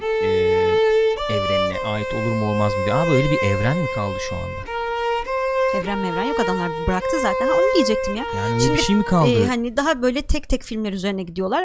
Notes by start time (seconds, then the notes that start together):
0.00 A4
1.16 D5
1.72 C5
4.66 A#4
5.25 C5
5.85 A#4
7.00 C5
8.16 A#4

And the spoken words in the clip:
e, evrenine ait olur mu olmaz mı diyor. Abi öyle bir evren mi kaldı şu anda? Evren mevren yok adamlar bıraktı zaten. Ha, onu diyecektim ya. Yani öyle Şimdi, bir şey mi kaldı? Ee, hani daha böyle tek tek filmler üzerine gidiyorlar.